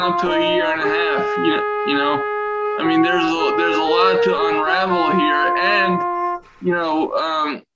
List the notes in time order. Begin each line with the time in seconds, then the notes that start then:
0.00 F4
0.27 D#4
0.80 G#4
2.83 F#4
3.39 G#4
3.86 A#4
4.37 G#4
4.65 F#4
4.88 F4